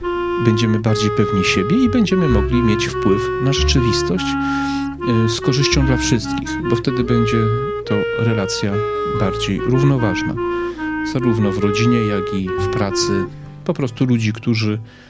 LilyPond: \new Staff \with { instrumentName = "clarinet" } { \time 4/4 \tempo 4 = 145 f'2 gis'2~ | gis'4 fis'4 f'4 fis'4~ | fis'4 f'4 cis'2 | f'4 fis'8 f'8 dis'4 cis'8 dis'8 |
f'8 fis'8 gis'2 ais'4~ | ais'4 gis'2 fis'8 f'8 | dis'4 f'4 dis'4 f'8 fis'8 | gis'2 fis'4 f'4 | }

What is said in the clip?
będziemy bardziej pewni siebie i będziemy mogli mieć wpływ na rzeczywistość e, z korzyścią dla wszystkich, bo wtedy będzie to relacja bardziej równoważna, zarówno w rodzinie, jak i w pracy. Po prostu ludzi, którzy